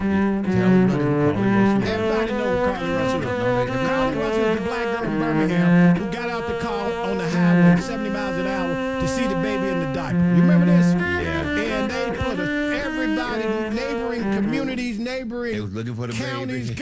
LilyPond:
\new Staff \with { instrumentName = "cello" } { \time 4/4 \tempo 4 = 131 g4 fis4 d4 g4 | a4 b4 c'4 b4 | c'4 a4 ais4 dis4 | f4 ais2. |
f4 c'2.~ | c'2 f2 | f'8 e'8 d'8 c'8 ais8 c'8 d'4 | dis'4 a4 ais4 g8 dis8 | }